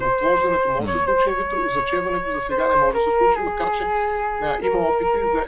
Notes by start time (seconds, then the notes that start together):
0.00 C5
0.86 C#5
1.06 C5
1.27 C#5
2.50 C5
2.93 A#4
3.35 G#4
4.61 A#4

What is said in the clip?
оплождането може да се случи инвитро, зачеването за сега не може да се случи, макар че а, има опити за